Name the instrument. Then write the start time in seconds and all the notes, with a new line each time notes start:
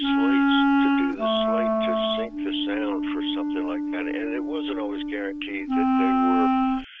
clarinet
0.00 C#4
1.17 A3
2.27 D4
5.67 C4